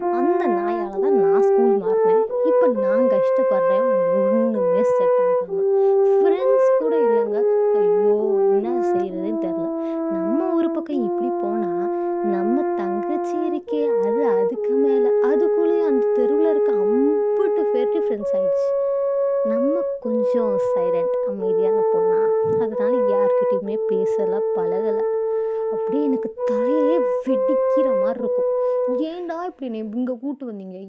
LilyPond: \new Staff \with { instrumentName = "horn" } { \time 4/4 \tempo 4 = 66 f'4 g'4 a'8 b'8 c''4~ | c''4 b'4 g'4 c''8 ais'8 | gis'4 g'8 f'8 e'2 | f'2. ais'4 |
gis'1 | cis''2 b'4. a'8~ | a'4 b'4 a'2~ | a'4 b'4 c''4 b'4 | }